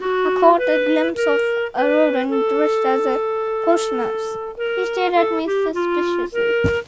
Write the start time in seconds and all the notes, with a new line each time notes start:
0.00 F#4
0.57 B4
1.14 A#4
1.75 B4
2.28 A4
4.57 A#4
5.15 A4
5.45 G4
5.72 F4
6.32 A#4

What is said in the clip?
I caught a glimpse of a rodent dressed as a post mouse. He stared at me suspiciously.